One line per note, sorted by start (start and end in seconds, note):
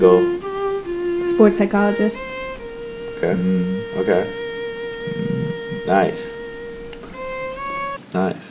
0.00 0.40 F4
0.41 0.84 G4
0.85 1.71 F4
1.76 2.14 A#4
2.14 2.57 C5
2.59 7.12 A#4
7.13 7.56 C5
7.56 7.97 C#5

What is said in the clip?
goal? sports psychologist. Okay. Mm. Okay. Nice. Nice.